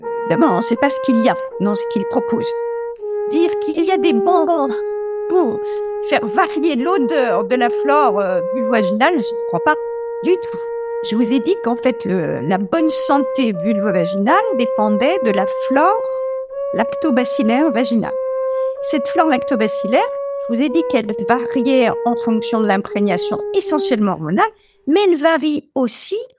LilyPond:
\new Staff \with { instrumentName = "horn" } { \time 4/4 \tempo 4 = 80 ais'4 c''4 ais'2 | gis'4 g'4 gis'2~ | gis'4 ais'4 gis'4 c''4 | ais'1~ |
ais'4 c''4 d''4 c''4~ | c''2 cis''2 | c''4 cis''2~ cis''8 b'8 | ais'2~ ais'8 gis'4 g'8 | }